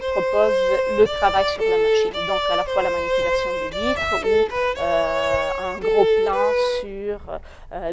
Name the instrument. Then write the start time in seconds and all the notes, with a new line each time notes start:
violin
0.00 C5
1.05 D5
1.58 A4
2.13 D5
2.66 C5
3.72 D5
3.96 E5
4.23 A4
4.50 B4
4.75 C#5
5.81 A4
6.32 B4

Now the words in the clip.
proposent le travail sur la machine. Donc à la fois la manipulation des vitres ou euh, un gros plan sur euh,